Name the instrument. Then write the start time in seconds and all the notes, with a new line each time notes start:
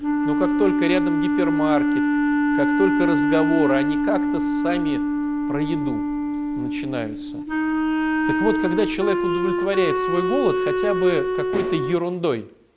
clarinet
0.00 D4
7.47 D#4
8.97 F4
9.69 F#4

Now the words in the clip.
Но как только рядом гипермаркет, как только разговоры, они как-то сами про еду начинаются. Так вот, когда человек удовлетворяет свой голод хотя бы какой-то ерундой,